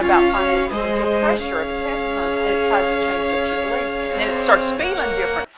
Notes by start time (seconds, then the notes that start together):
0.00 C#4 F4 C#5 F5
0.35 F#4
0.71 G#3 G#4 C5 D#5
1.38 C#4 C#5 F5
4.11 C4
4.79 A#3 A#4 F#5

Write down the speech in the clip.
about finances until pressure of a test comes and it tries to change what you believe. And then it starts feeling different